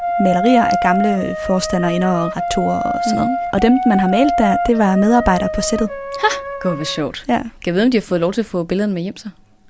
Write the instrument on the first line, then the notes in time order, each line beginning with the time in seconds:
flute
0.00 F5
1.17 D#5
2.35 F5
3.53 F#5
4.11 F5
4.71 D#5
5.87 C#5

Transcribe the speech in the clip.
malerier af gamle forstanderinder og rektorer og sådan noget. Mhm. Og dem, man har malet der, det var medarbejdere på sættet. Gud, hvor sjovt. Ja. Kan jeg vide, om de har fået lov til at få billederne med hjem så?